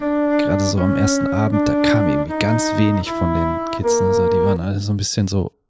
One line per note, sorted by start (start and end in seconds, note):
0.00 0.75 D4
0.75 1.51 C#4
1.51 2.26 D4
2.28 3.04 D#4
3.05 3.81 E4
3.82 4.56 A#3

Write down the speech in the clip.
gerade so am ersten Abend, da kam irgendwie ganz wenig von den Kids. Ne? So, die waren alle so ein bisschen so,